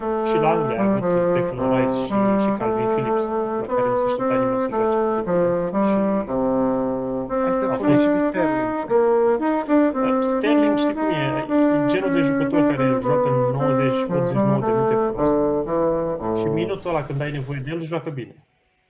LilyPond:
\new Staff \with { instrumentName = "bassoon" } { \time 4/4 \tempo 4 = 115 a4. g8 f4 c4 | g4 a2 b4 | c'4 a4 f4 g4 | c2 c'4 d'4 |
dis'4 ais4 dis'8 d'8 c'4 | d'4 dis'4 d'4 cis'4 | d'8 c'8 b4 c'4 f8 g8 | a4 d4 e4 a,4 | }